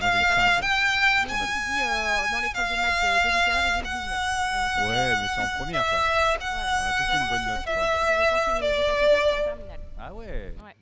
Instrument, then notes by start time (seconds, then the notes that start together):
violin
0.00 F5
0.61 G5
1.28 G#5
2.54 F5
3.84 F#5
5.73 E5
6.40 F#5
7.66 E5
8.61 D5